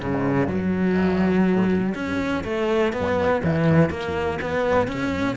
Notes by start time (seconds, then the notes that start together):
0.00 C#3
0.47 F#3
1.94 C#4
2.44 A3
2.92 B3
3.44 E3
3.90 A#3
4.41 B3
4.87 C#4